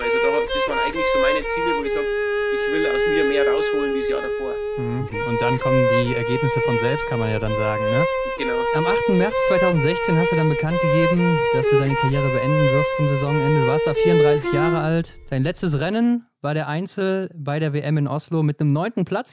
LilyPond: \new Staff \with { instrumentName = "violin" } { \time 4/4 \tempo 4 = 129 ais'4 c''8 ais'8 c''4 ais'4 | gis'1~ | gis'2. ais'4 | c''4 ais'2. |
c''2 ais'2 | c''4 ais'2 c''4 | ais'4 gis'8 ais'8 c''2~ | c''8 ais'4. a'4 f'4 | }